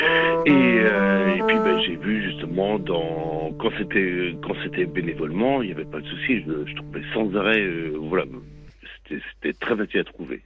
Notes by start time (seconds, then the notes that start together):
0.00 E3
0.47 F#3
0.92 G3
1.37 A3
1.81 D3